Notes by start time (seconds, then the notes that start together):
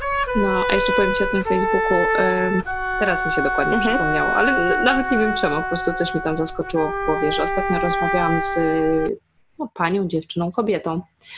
0.00 C#5
0.26 B4
1.45 A4
2.65 F#4
6.73 G4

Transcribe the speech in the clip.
No, a jeszcze powiem Ci o tym Facebooku. Teraz mi się dokładnie mhm. przypomniało, ale nawet nie wiem czemu, po prostu coś mi tam zaskoczyło w głowie, że ostatnio rozmawiałam z no, panią, dziewczyną, kobietą